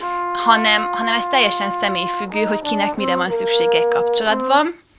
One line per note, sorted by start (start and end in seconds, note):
0.00 2.28 F4
2.31 2.63 D#4
2.63 2.96 D4
2.96 3.27 C4
3.27 4.25 A#3
4.28 4.59 C4